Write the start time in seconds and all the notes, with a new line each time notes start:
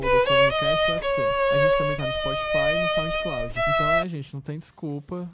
0.02 B4
0.25 C#5
0.50 D#5
1.02 C#5
1.98 D#5
3.55 E5